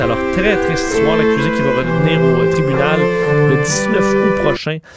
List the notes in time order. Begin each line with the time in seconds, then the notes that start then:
0.00 C4 E4 G4 C5
0.45 B3
0.91 A3 A4
1.37 B4
1.82 E3 G4
1.88 C5
2.75 F3 A4 D5
3.25 D3
3.69 G3 G4 B4
4.38 F4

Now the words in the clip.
Alors, très triste histoire. L'accusé qui va revenir au euh, tribunal le 19 août prochain